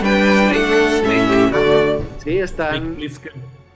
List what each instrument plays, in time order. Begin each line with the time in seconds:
0.00 cello G3, viola D4, violin B4 G5
0.52 cello A3, violin A4 F#5
1.03 cello A2, viola C#4, violin E5
1.27 violin G4
1.51 cello D3, viola A3, violin F#4 D5